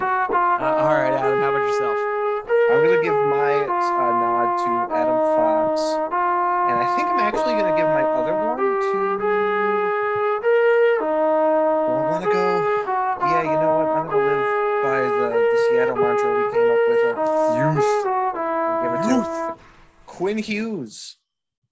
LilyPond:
\new Staff \with { instrumentName = "trombone" } { \time 4/4 \tempo 4 = 98 fis'8 f'8 dis'4 gis'2 | ais'4 gis'4 f'2 | dis'2 f'2 | dis'2 g'4 gis'4~ |
gis'4 ais'4 dis'2 | gis'4 fis'8 f'8 dis'4 gis'4~ | gis'4 ais'4 gis'4 ais'4 | dis'4 gis'8 fis'8 e'2 | }